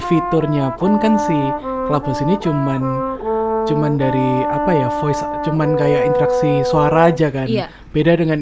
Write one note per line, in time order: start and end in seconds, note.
0.00 0.38 F4
0.38 0.78 E4
0.83 1.61 D4
1.61 2.00 C4
2.00 2.40 D4
2.43 2.79 E4
2.79 3.19 C4
3.20 3.98 A3
3.98 5.58 D4
5.59 7.19 B3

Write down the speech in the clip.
fiturnya pun kan si Clubhouse ini cuman cuman dari apa ya voice cuman kayak interaksi suara aja kan. Iya. Beda dengan